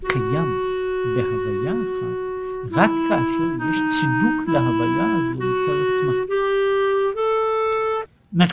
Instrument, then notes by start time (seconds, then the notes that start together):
clarinet
0.02 F#4
2.70 E4
3.57 D#4
4.45 E4
5.37 F#4
6.27 G4
7.14 A4